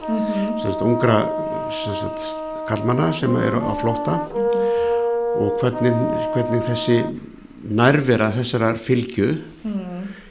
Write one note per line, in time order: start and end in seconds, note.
0.00 3.21 D#4
3.22 3.58 C4
3.58 4.29 D4
4.30 5.71 A#3
5.71 7.14 D#4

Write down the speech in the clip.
Mhm, sem sagt, ungra sem sagt, kallmanna sem eru á flótta. Mhm, og hvernig, hvernig þessi nærvera þessarar fylgju mhm,